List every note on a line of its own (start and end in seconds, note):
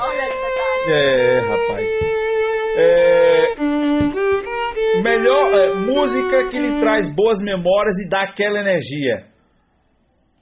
0.00 1.16 C5
1.16 1.75 A#4
1.76 2.95 A4
2.97 3.56 A#4
3.57 4.14 D4
4.14 4.43 G4
4.44 4.74 A#4
4.74 5.04 A4
5.05 5.94 G4
5.94 6.53 F#4
6.53 7.12 D4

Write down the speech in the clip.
Olha que detalhe. É, rapaz. É, melhor é, música que lhe traz boas memórias e dá aquela energia.